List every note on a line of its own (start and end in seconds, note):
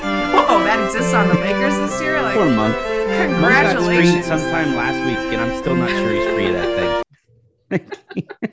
0.00 0.25 G3
0.00 0.47 D4
0.00 0.70 D5
0.00 0.46 F5
0.26 0.47 B3
0.46 0.94 C4
0.46 0.70 E4
0.46 0.93 E5
0.70 0.93 G4
0.70 1.43 C5
0.93 1.40 F3
0.93 1.40 A4
0.93 1.90 D5
1.40 1.87 G3
1.40 2.83 G4
1.40 1.88 B4
1.88 2.37 C3
1.88 6.80 C5
1.88 3.07 E5
2.37 2.60 C4
2.60 2.83 B3
2.83 3.05 A3
2.83 3.28 A4
3.05 3.29 G3
3.05 3.27 F5
3.27 3.50 F3
3.27 3.75 G4
3.27 3.74 G5
3.50 3.73 E3
3.77 4.19 F3
3.77 4.23 F4
3.77 4.22 A5
4.19 5.13 C3
4.19 5.63 E4
4.19 5.61 G5
5.15 5.62 C4
5.61 5.86 F3
5.61 7.03 F4
5.61 6.55 C5
5.86 6.09 G3
6.12 6.57 A3
6.57 7.03 A#3
6.57 7.03 D5
6.80 7.03 A#4